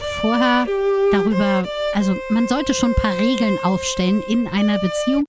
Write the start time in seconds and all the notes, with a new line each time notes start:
0.00 D5
0.66 G4
1.30 C5
1.63 D5
1.98 C5
4.56 D5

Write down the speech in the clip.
vorher darüber also man sollte schon ein paar Regeln aufstellen in einer Beziehung.